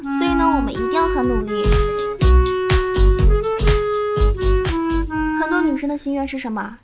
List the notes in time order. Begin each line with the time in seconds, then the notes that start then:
0.00 C#4
0.72 F#4
1.44 G#4
2.19 F#4
3.26 G#4
3.41 A4
3.61 G#4
4.34 F#4
4.67 E4
5.06 D#4